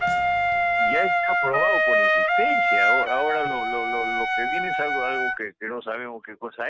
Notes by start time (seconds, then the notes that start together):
0.00 F5
1.52 D#5
2.28 F5
3.06 F#5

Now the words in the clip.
Ya está aprobado por insistencia. Ahora lo, lo, lo, que viene es algo, algo que, que no sabemos qué cosa